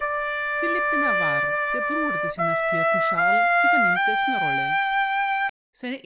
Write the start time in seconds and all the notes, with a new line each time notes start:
0.00 D5
2.37 E5
3.16 F5
3.95 G5